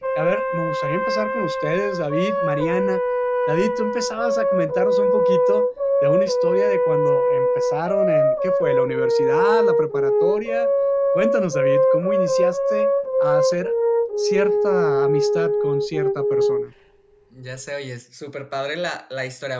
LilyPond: \new Staff \with { instrumentName = "horn" } { \time 4/4 \tempo 4 = 115 c''1 | cis''4 b'2. | cis''4 b'2 cis''4 | b'2. dis''4 |
cis''8 b'8 ais'2 gis'4 | cis''2 c''4 cis''8 c''8 | cis''4 c''4 ais'4 gis'4~ | gis'2~ gis'8 g'8 gis'4 | }